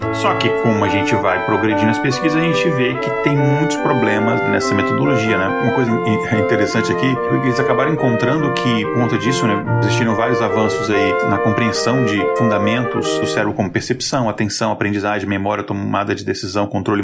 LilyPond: <<
  \new Staff \with { instrumentName = "trumpet" } { \time 4/4 \tempo 4 = 143 e''2 fis''4 g''4 | fis''4 d''2 e''4 | fis''4 g''4 f''4 e''4 | f''4 g''4 f''2~ |
f''8 dis''8 d''2 dis''4 | d''4 c''2 ais'4 | d''4 e''4 f''4 d''4 | dis''4 f''8 dis''8 d''4 dis''4 | }
  \new Staff \with { instrumentName = "horn" } { \time 4/4 a'1~ | a'4 b'2 a'4~ | a'4 g'2. | c''8 a'8 ais'4 a'4 c''4 |
a'4 ais'2.~ | ais'2 a'4 f'4 | ais'2 c''4 ais'4~ | ais'4 c''4. ais'4. | }
  \new Staff \with { instrumentName = "trombone" } { \time 4/4 cis'2 d'4 e'4 | d'4 fis'4 g'4 e'4 | d'2. c'4~ | c'8 f'4 e'8 f'4 c'4 |
f'2. dis'4 | f'4 g'4 f'4 d'4 | f'4 g'4 f'2 | g'4 f'4. g'16 gis'16 g'4 | }
  \new Staff \with { instrumentName = "tuba" } { \time 4/4 a,4 a4 d'4 cis'4 | d'4 b2 cis'4 | d'4 b2 c'4 | a8 f8 c'4 f4 a4 |
f4 ais4 a4 g4 | f4 dis4 f4 ais,4 | ais4 a8 g8 a4 ais4 | g4 a4 ais4 dis4 | }
>>